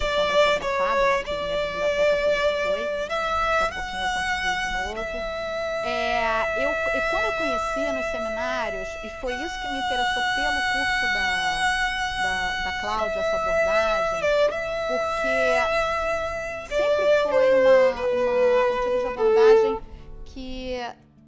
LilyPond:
\new Staff \with { instrumentName = "violin" } { \time 4/4 \tempo 4 = 97 d''4 cis''4 d''2~ | d''4 e''4 fis''2 | e''1~ | e''2. fis''4~ |
fis''1~ | fis''4 e''2 d''8 e''8~ | e''2. d''4 | c''4 b'2 a'4 | }